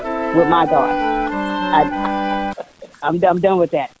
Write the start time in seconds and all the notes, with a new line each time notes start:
0.00 C4 E4 A4 E5
0.35 F#5
0.65 B3 D4 B4 G5
0.98 A3
1.28 G3 C5 A5
1.59 F#3
1.90 G3 B4 G5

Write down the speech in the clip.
with my God. I, I'm, I'm done with that.